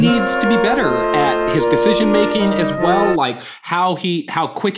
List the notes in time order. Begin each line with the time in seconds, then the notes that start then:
0.00 C4 F4 A#4 C#5
0.42 A#3
0.77 A3 F4 C5 D#5
1.57 A#3 A#4 D5
1.99 D4
2.36 G3 D#4 D#5
2.76 F3 F4 A4